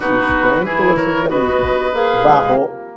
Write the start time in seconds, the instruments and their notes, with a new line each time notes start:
0.00 bassoon B3, clarinet D#4, oboe F#4, flute B4
0.62 bassoon E3, clarinet E4, oboe G#4
0.96 oboe A#4, flute C#5
1.26 bassoon B3, clarinet F#4, oboe B4, flute D#5
1.92 bassoon A#3, clarinet G#4, flute F5
2.26 bassoon G#3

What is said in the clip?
sustento del socialismo, bajo,